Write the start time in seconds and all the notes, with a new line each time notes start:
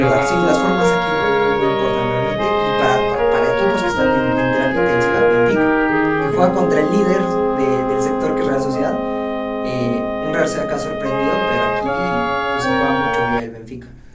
0.00 C#4 G#4 C#5 F5
0.40 C4
0.78 A#3 A#4
1.20 G#3
1.57 G3 D#5
2.35 G#3 G#4 C5
3.12 A#3 A#4 C#5
3.54 G4
3.77 F4
3.93 C4 D#4 C5
4.35 G#4
4.72 C#4 F4 A#4
5.15 A#3
5.49 D#4 G4
5.89 D#3 G#4
6.13 C#4
6.30 G#3 C4 G#4
8.72 D#5
11.03 G#4 C5
11.83 C#4 C#5 F5
12.60 C4 A#4 G5
13.02 A#3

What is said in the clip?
lugar. Sí, las formas aquí no, no, no importan realmente. Y para, para, para equipos que están en, en terapia intensiva, Benfica, que juega contra el líder de- del sector que es Real Sociedad. Eh, un Real ha sorprendido, pero aquí pues se juega mucho ya el Benfica.